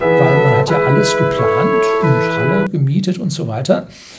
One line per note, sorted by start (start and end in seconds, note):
0.00 0.34 E3
0.00 0.67 B3
0.00 0.34 G#4
0.00 0.66 E5
0.34 0.67 F#3
0.34 0.65 A4
0.65 1.35 G#3
0.65 2.67 E4
0.65 1.66 B4
0.65 1.35 B4
1.36 2.00 A3
1.36 2.02 C#5
1.70 2.35 A4
2.00 2.67 E3
2.00 2.67 B4
2.35 2.67 G#4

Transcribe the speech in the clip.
weil man hat ja alles geplant und Halle gemietet und so weiter